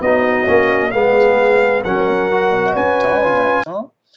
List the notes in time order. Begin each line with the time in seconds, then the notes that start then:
0.00 B3 D#4 F#4 D#5
0.46 A#3 C#4
0.91 G#3 B3 G#4 F5
1.84 F#3 C#4 A#4 F#5
2.31 F#4
2.72 C#4 B4 G#5
3.23 F4